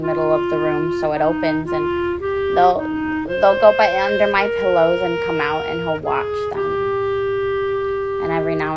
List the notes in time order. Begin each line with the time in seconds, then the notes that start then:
0.00 F4
1.11 D#4
1.64 F4
2.19 G4
2.75 D#4
3.27 C5
4.36 A#4
6.02 G#4
6.54 G4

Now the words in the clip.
middle of the room so it opens and they'll they'll go by under my pillows and come out and he'll watch them. And every now